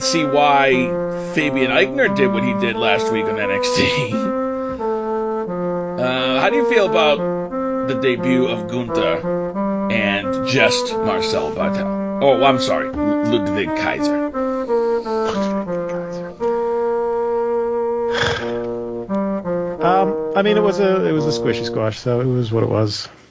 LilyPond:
\new Staff \with { instrumentName = "bassoon" } { \time 4/4 \tempo 4 = 88 c'4 f4 c4 g4 | a4 b4 c'4 a4 | f4 c'8 ais8 a8 f8 c'4 | f4 e8 f8 g4 c'8 b8 |
a4 g4 c'4 d'4 | dis'8 d'8 c'8 ais8 a8 g8 f4 | ais2. ais,4 | g8 f8 dis4 f4 ais,4 | }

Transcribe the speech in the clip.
see why Fabian Aichner did what he did last week on NXT. uh, how do you feel about the debut of Gunther and just Marcel Barthel? Oh, I'm sorry, Ludwig Kaiser. Ludwig Kaiser. Um, I mean, it was a it was a squishy squash, so it was what it was.